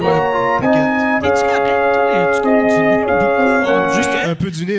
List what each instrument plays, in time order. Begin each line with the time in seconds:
0.00 tuba A#3, trombone F#4, horn C#5, trumpet A#5
0.32 trombone F4
0.60 tuba C4, trombone D#4, horn D#5, trumpet G#5
1.20 tuba C#4, trombone G#4, horn C#5, trumpet F5
2.43 tuba C4, trumpet D#5, horn D#5
3.02 tuba C#4, horn C#5, trumpet F5
3.36 tuba C4
3.64 tuba A#3, trombone C#4, trumpet F#5